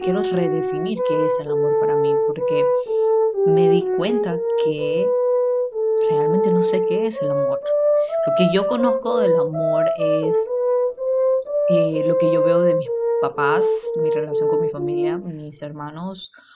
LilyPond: \new Staff \with { instrumentName = "horn" } { \time 4/4 \tempo 4 = 126 fis'2 b'4 a'4~ | a'4 b'4 a'4 g'4 | fis'8 gis'8 ais'4 b'2 | a'2. cis''4 |
d''4 e''4 d''8 c''8 b'4 | e''4 d''8 a'8 b'4 c''4 | d''4 c''2 ais'4 | a'4 ais'4 a'4 f'4 | }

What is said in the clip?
Quiero redefinir qué es el amor para mí, porque me di cuenta que realmente no sé qué es el amor. Lo que yo conozco del amor es eh, lo que yo veo de mis papás, mi relación con mi familia, mis hermanos